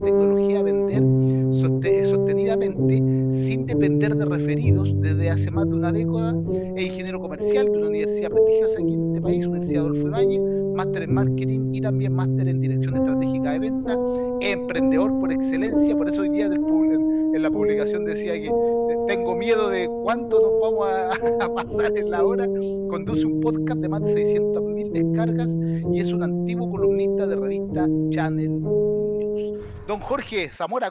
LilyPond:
\new Staff \with { instrumentName = "tuba" } { \time 4/4 \tempo 4 = 65 g4 c4 g4 c4 | d4 g,4 e4 fis4 | gis4 a8 e8 f8 d8 g4 | c2 c'4 b4 |
c'4 d'4 dis'4 gis4 | ais2 a4 ais8 gis8 | g4 dis4 gis4 e4 | f4 g4 dis4 gis4 | }